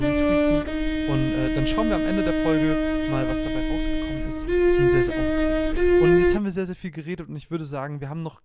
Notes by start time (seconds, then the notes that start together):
0.00 D4
0.66 D#4
4.47 F4
5.09 D#4
5.76 F4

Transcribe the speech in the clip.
retweeten. Und äh, dann schauen wir am Ende der Folge mal, was dabei rausgekommen ist. Sind sehr, sehr aufgeregt. Und jetzt haben wir sehr, sehr viel geredet und ich würde sagen, wir haben noch